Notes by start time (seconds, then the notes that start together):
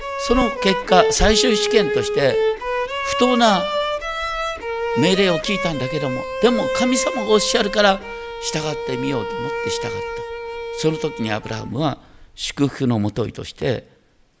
0.00 C#5
0.56 B4
0.87 A4
1.17 G#4
2.28 A4
2.60 B4
2.88 C#5
3.42 D5
4.01 E5
4.61 A#4
5.13 D#5
5.44 C#5
5.71 C5
8.01 A#4
11.41 A4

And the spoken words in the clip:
その結果、最終試験として不当な命令を聞いたんだけども、でも神様がおっしゃるから従ってみようと思って従った。その時にアブラハムは祝福のもといとして